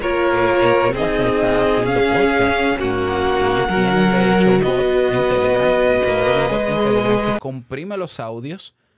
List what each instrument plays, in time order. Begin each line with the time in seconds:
0.00 cello A#3, viola F4, violin A#4 C#5
0.92 cello C4, viola D#4, violin G#4 D#5
1.83 cello C#4, viola C#4, violin F5
2.78 cello A#3, violin F#4 F#5
3.68 cello F#3, viola F#4, violin A#4
4.62 cello B3, violin B4 D#5
6.04 cello A#3
6.47 cello G#3, viola G#4